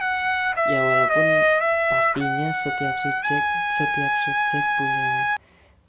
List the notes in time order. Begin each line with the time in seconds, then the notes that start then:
0.00 F#5
0.56 E5
1.10 D#5
1.60 E5
2.20 F#5
3.23 G#5